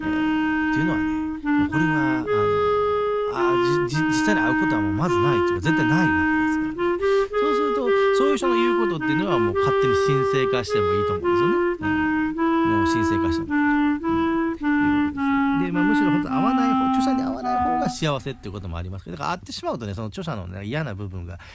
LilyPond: \new Staff \with { instrumentName = "clarinet" } { \time 4/4 \tempo 4 = 107 dis'2~ dis'8 d'8 dis'4 | gis'2 f'4 dis'4~ | dis'4 f'4 dis'2 | f'8 g'8 gis'4 g'4 f'4 |
dis'8 f'8 g'2 gis'4 | f'4 dis'4 e'2 | d'4 e'4 d'4 cis'4 | d'4 c'2 b4 | }